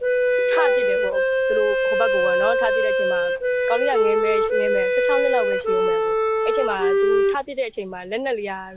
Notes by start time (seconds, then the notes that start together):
0.00 B4
1.11 C5
3.40 B4
3.92 A4
4.49 B4
5.63 A4
6.78 G4